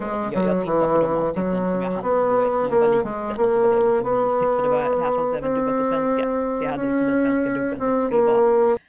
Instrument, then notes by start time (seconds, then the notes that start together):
bassoon
0.00 G#3
0.34 F#3
0.65 E3
1.35 F#3
2.01 B3
2.70 A#3
3.03 G#3
3.36 A#3
4.03 B3
5.41 C4
6.75 C#4
7.79 C4
8.10 A#3